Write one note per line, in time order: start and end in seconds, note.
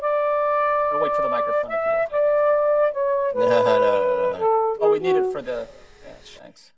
0.00 1.66 D5
1.66 2.08 E5
2.10 2.91 D5
2.91 3.32 C#5
3.32 4.35 B4
4.35 4.77 A4
4.77 4.97 G#4
4.97 5.39 F#4